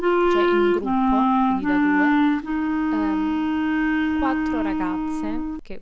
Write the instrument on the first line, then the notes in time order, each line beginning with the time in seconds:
clarinet
0.00 F4
0.81 C4
1.61 D4
2.42 D#4